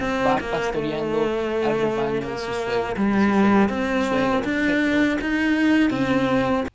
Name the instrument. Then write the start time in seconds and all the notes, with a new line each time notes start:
cello
0.00 C4
0.40 A#3
0.73 A3
2.22 A#3
2.97 G3
3.69 C4
4.44 D4
5.21 D#4
5.90 C4